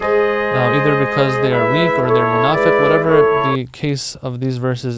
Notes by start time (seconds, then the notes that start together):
0.00 G#3 G#4 C5 D#5
1.51 E4 B4 E5
2.03 A3 A4 C#5
2.52 G#3 B4 D5
3.04 A3 A4 C#5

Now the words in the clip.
Uh, either because they are weak or they're munafiq, whatever the case of these verses